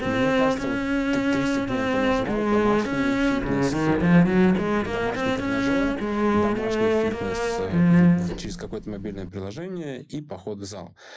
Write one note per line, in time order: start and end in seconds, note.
0.00 0.57 C4
0.57 1.68 C#4
1.68 2.25 C4
2.28 2.85 G#3
2.85 3.42 C#4
3.43 3.71 C#3
3.71 4.00 D#3
4.01 4.26 F3
4.26 4.54 F#3
4.58 4.85 G#3
4.85 5.14 A#3
5.15 5.39 C4
5.39 5.96 C#4
5.99 6.56 G#3
6.56 7.11 A3
7.11 7.68 A#3
7.72 8.29 F3